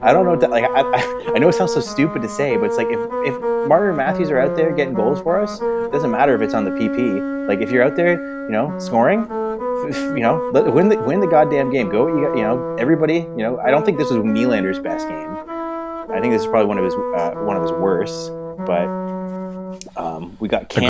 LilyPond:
\new Staff \with { instrumentName = "bassoon" } { \time 4/4 \tempo 4 = 97 b,4 b4 ais4 gis4 | ais4 b8 ais8 gis8 fis8 f4 | fis8 gis8 ais8 b8 cis'2~ | cis'2 fis8 gis8 a8 b8 |
cis'8 b8 a4 b4 e4~ | e2 a8 b8 cis'4 | dis'4 e'4 a4 b4 | e2 fis2 | }